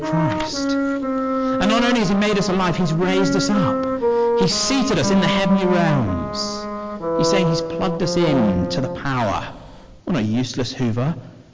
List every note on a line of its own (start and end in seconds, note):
0.00 0.50 D#4
0.51 1.00 C#4
1.00 1.99 C4
1.99 2.99 G#3
3.01 3.50 C#4
3.50 4.00 C4
4.00 4.49 A#3
4.49 4.99 G#3
5.00 6.00 G3
6.05 6.99 G#3
6.99 7.99 E3
8.00 9.00 F3